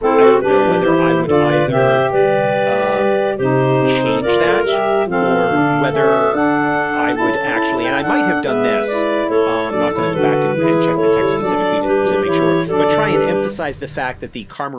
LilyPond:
<<
  \new Staff \with { instrumentName = "clarinet" } { \time 4/4 \tempo 4 = 142 a'4 b'4 c''4 d''4 | e''4 d''2. | c''2 d''4 e''4 | f''2 e''4 fis''4~ |
fis''4 a''4. g''8 fis''4 | e''4 d''4 cis''4 d''8 cis''8 | b'2 cis''4 d''4 | b'4 cis''4 d''4 b'4 | }
  \new Staff \with { instrumentName = "clarinet" } { \time 4/4 e'8 fis'8 g'2 a'8 b'8 | c''4 b'2. | g'4. a'8 ais'2 | a'1~ |
a'1 | b'2 a'2~ | a'4 gis'4 a'2 | g'2 a'4. g'8 | }
  \new Staff \with { instrumentName = "saxophone" } { \time 4/4 c'4 d'4 e'4 f'4 | g'1 | dis'2 f'4 g'4 | c'4 d'4 cis'4 d'4~ |
d'4 e'8 d'16 e'4~ e'16 d'4 | b4 e'2 d'8 e'8 | fis'4 e'2 d'4~ | d'4 e'4 d'2 | }
  \new Staff \with { instrumentName = "tuba" } { \time 4/4 a4 g8 f8 e4 d4 | c4 g2. | c4 c'4 ais8 a8 g4 | f4 d4 a4 d'4~ |
d'4 cis'2 d'4 | gis2 a4 fis8 e8 | d4 e4 a8 g8 fis4 | g8 fis8 e4 fis8 d8 g4 | }
>>